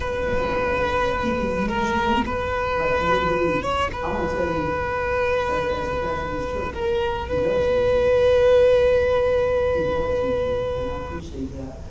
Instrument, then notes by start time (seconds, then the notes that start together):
violin
0.00 B4
1.68 A#4
2.25 B4
3.62 C#5
3.92 B4
6.73 A#4
7.28 B4